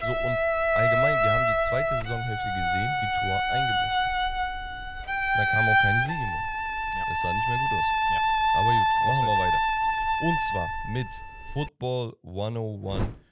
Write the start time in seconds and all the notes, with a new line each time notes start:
0.00 E5
2.04 F#5
5.06 G5
6.08 A5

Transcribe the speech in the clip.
So, und allgemein, wir haben die zweite Saisonhälfte gesehen, wie Tour eingebrochen ist. Da kamen auch keine Siege mehr. Ja. Es sah nicht mehr gut aus. Ja. Aber gut, machen sehr- wir weiter. Und zwar mit Football 101.